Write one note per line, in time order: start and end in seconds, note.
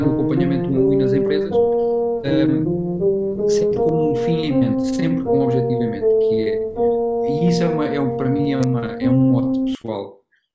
0.00 0.36 D#3
0.36 0.73 F3
0.75 1.50 G3
1.50 2.25 A#3
2.27 2.64 D#3
2.64 2.99 F3
2.99 3.36 G3
3.37 3.75 G#3
3.75 4.50 A#3
4.50 5.25 C4
5.25 6.00 A#3
6.00 6.75 A3
6.76 9.00 A#3
9.00 9.75 C4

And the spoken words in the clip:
No acompanhamento um a um e nas empresas, um, sempre com um fim em mente, sempre com um objetivo em mente, que é, e isso é, uma, é para mim é, uma, é um mote pessoal,